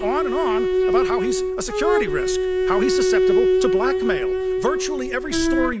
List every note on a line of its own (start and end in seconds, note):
0.00 1.65 F#4
1.67 2.06 G#4
2.06 5.29 F#4
5.30 5.72 E4